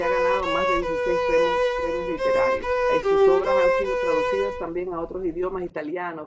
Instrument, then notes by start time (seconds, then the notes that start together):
violin
0.00 B4
0.43 C#5
0.82 B4
2.18 C5
2.62 B4
3.03 G4
3.43 C5
3.84 B4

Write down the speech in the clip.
ha ganado más de 16 premios, premios literarios. Eh, sus obras han sido traducidas también a otros idiomas, italiano,